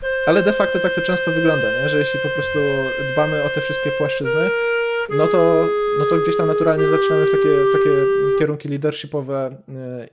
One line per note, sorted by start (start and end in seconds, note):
0.02 4.23 C5
4.23 5.07 A#4
5.08 6.75 G#4
6.75 8.44 G4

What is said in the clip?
ale de facto tak to często wygląda, nie? że jeśli po prostu dbamy o te wszystkie płaszczyzny, no to, no to gdzieś tam naturalnie zaczynamy w takie, w takie kierunki leadershipowe e,